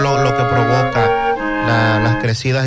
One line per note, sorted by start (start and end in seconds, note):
0.00 0.49 C#3
0.00 0.90 G#4
0.00 1.35 C#5
0.00 0.91 F5
0.49 0.71 C#4
0.71 0.91 C4
0.90 1.36 A#3
0.90 1.35 A#4
0.90 1.36 G5
1.35 2.24 G#3
1.35 2.24 D#4
1.35 2.24 C5
1.35 2.24 G#5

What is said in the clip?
lo, lo que provoca la- las crecidas